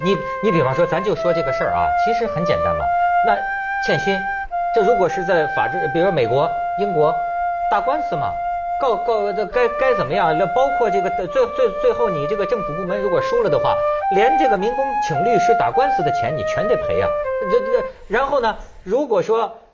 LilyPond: \new Staff \with { instrumentName = "flute" } { \time 4/4 \tempo 4 = 107 c''2 e''4 f''4 | d''4 f''4 g''2 | f''4 g''2 f''4~ | f''1~ |
f''4 d''4 f''2 | d''2. c''4 | d''4 g''4 gis''4 f''4 | g''8 f''8 dis''4 d''8. c''4~ c''16 | }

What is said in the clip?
你你比方说，咱就说这个事儿啊，其实很简单嘛。那欠薪，这如果是在法治，比如说美国、英国打官司嘛。告告这该该怎么样？那包括这个最最最后，你这个政府部门如果输了的话，连这个民工请律师打官司的钱你全得赔啊！这这然后呢？如果说